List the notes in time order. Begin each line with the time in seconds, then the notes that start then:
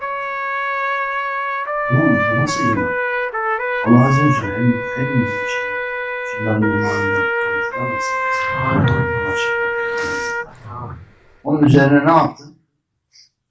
0.00 C#5
1.66 D5
2.46 C#5
2.75 B4
3.32 A4
3.59 B4
3.85 C#5
4.42 B4
6.61 A#4
7.72 C5
8.82 A#4